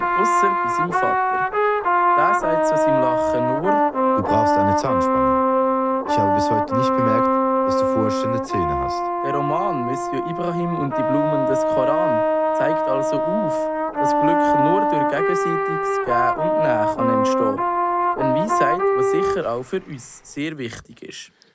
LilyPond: \new Staff \with { instrumentName = "trombone" } { \time 4/4 \tempo 4 = 99 f'4. fis'4 gis'8 f'4 | dis'2 d'8 c'8 d'4 | c'2 d'4 c'4~ | c'2 f'2~ |
f'2 dis'2~ | dis'2. d'4~ | d'4 g'4. f'8 dis'4 | c'4 f'4 dis'8 f'8 g'4 | }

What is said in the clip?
außer bei seinem Vater. Der sagt zu seinem Lachen nur: Du brauchst eine Zahnspange. Ich habe bis heute nicht bemerkt, dass du vorstehende Zähne hast. Der Roman Monsieur Ibrahim und die Blumen des Koran zeigt also auf, dass Glück nur durch gegenseitiges Geben und Nehmen kann entstehen kann. Eine Weisheit, die sicher auch für uns sehr wichtig ist.